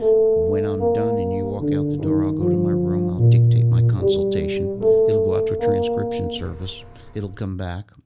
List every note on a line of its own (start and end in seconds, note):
0.00 0.79 A3
0.79 1.59 A#3
1.59 1.99 D3
2.01 2.39 D#3
2.39 3.17 F3
3.17 3.97 A#2
4.00 4.80 G3
4.80 5.59 A3
5.59 6.39 A#3